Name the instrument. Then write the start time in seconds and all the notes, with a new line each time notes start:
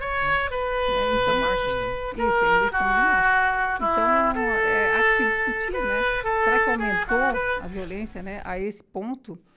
oboe
0.00 C#5
0.50 B4
2.18 A#4
2.71 F#4
3.79 E4
4.35 A4
5.73 B4
6.23 A4
6.78 G#4
7.07 F#4
7.33 B4